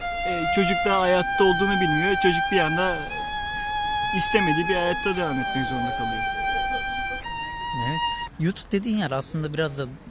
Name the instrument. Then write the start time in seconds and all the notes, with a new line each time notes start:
violin
0.00 F5
1.03 G5
3.09 G#5
5.14 G5
7.23 A#5